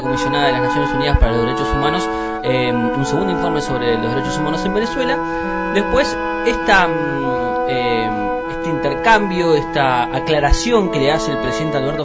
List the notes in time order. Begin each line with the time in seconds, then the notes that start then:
0.00 B3 D4 B4 G#5
1.20 A3 E4 C#5 F#5
2.40 B3 D#4 B4
2.99 A3 C#4
3.60 G#3 D#4
4.22 F#3
4.79 E3 E4 G#5
5.42 F#3
6.01 G#3
6.59 E3
7.21 B3 F#5
7.83 D#4
8.40 E3 E4 G#5
10.80 A3 C#5 E5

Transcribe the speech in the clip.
comisionada de las Naciones Unidas para los Derechos Humanos, eh, un segundo informe sobre los derechos humanos en Venezuela. Después, esta, mm, eh, este intercambio, esta aclaración que le hace el presidente Alberto